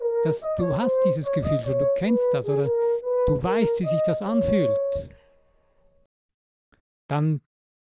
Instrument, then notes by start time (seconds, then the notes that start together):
horn
0.00 A#4
0.42 D#5
0.59 C#5
0.80 C5
1.23 C#5
1.42 D#5
1.63 C#5
2.04 B4
2.44 G#4
2.63 A#4
3.02 B4
3.45 A#4
3.83 D#5
4.25 C#5